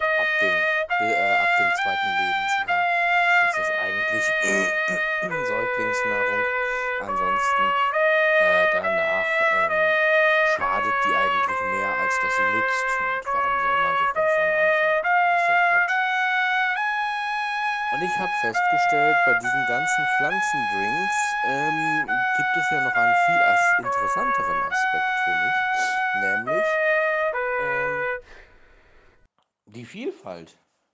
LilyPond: \new Staff \with { instrumentName = "trumpet" } { \time 4/4 \tempo 4 = 68 dis''4 f''4 g''4 f''4 | dis''2 b'2 | cis''4 dis''4 e''4 dis''4 | cis''4 c''2 cis''4 |
dis''4 f''4 fis''4 gis''4~ | gis''4 f''4 fis''4 gis''4~ | gis''4 fis''4 f''4 cis''4 | fis''2 dis''4 b'4 | }